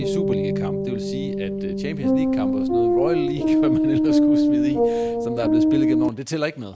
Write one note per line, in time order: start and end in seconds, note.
0.00 2.02 G3
2.02 2.69 C4
2.69 3.36 F4
3.40 4.06 D#4
4.06 4.74 D4
4.74 5.42 A#3
5.42 6.09 D#4